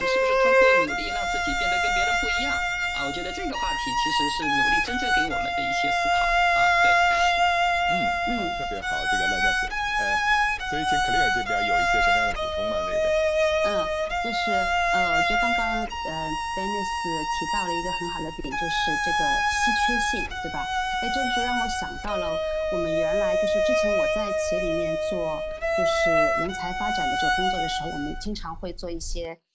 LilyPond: \new Staff \with { instrumentName = "violin" } { \time 4/4 \tempo 4 = 68 c''4 f''2. | ais''4 gis''8 fis''8 f''2~ | f''2 fis''4 gis''4 | fis''4 f''4 dis''2 |
f''2 ais''2~ | ais''4 gis''2 fis''4~ | fis''4 dis''2.~ | dis''4 e''4 fis''2 | }